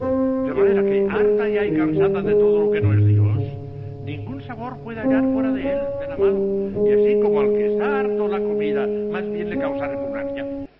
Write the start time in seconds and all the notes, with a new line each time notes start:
0.01 C4
0.55 G3
1.12 G#3
1.67 D#3
1.94 G3
2.24 G#3
2.80 G#2
3.34 C#3
5.02 C4
5.62 C#4
6.17 G3
6.74 G#3
9.53 C#4